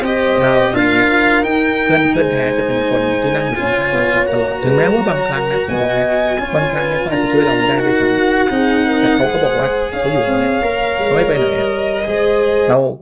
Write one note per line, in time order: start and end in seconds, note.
0.00 0.71 C4
0.00 0.73 G4
0.00 0.71 C5
0.00 0.75 D#5
0.73 1.43 D4
0.73 1.42 F4
0.73 2.15 A#4
0.73 1.43 F5
1.42 3.54 D#4
1.42 2.13 D#4
1.42 2.14 G5
2.13 3.54 G#3
2.13 3.56 C5
2.13 4.25 G#5
3.55 3.91 C#4
3.55 4.25 F4
3.55 4.59 C#5
3.91 4.27 B3
4.25 4.62 A#3
4.25 6.37 F#4
4.25 5.67 A#5
4.59 4.95 G#3
4.59 4.94 B4
4.95 5.65 F#3
4.95 5.33 C#5
5.34 5.69 A#4
5.68 6.38 B3
5.68 6.40 D#5
5.68 7.09 G#5
6.38 7.08 C#4
6.38 7.77 F4
6.38 6.73 C#5
6.73 7.08 B4
7.09 7.78 D4
7.09 8.51 A#4
7.09 7.79 A#5
7.77 8.48 D#4
7.77 8.47 F#4
7.77 9.91 F#5
8.49 9.21 C4
8.49 9.20 D#4
8.49 8.86 G#4
8.86 9.21 A#4
9.21 9.92 G#3
9.21 10.62 G#4
9.21 9.91 C5
9.91 10.26 C#4
9.91 12.03 C#5
9.91 11.33 F5
10.26 10.61 C4
10.61 10.96 A#3
10.61 12.03 A#4
10.98 11.34 G#3
11.33 12.05 G3
11.33 12.73 D#5
12.04 12.73 G#3
12.04 12.73 G#4
12.04 12.73 C5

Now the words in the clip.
เราอะไรเงี้ยเพื่อนเพื่อนแท้จะเป็นคนที่นั่งอยู่ข้างๆเราตลอดถึงแม้ว่าบางครั้งนะผมบอกให้บางครั้งเนี่ยเขาอาจจะช่วยเราไม่ได้ด้วยซ้ำแต่เขาก็บอกว่าเขาอยู่ตรงเนี้ยเขาไม่ไปไหนอะ่ะเรา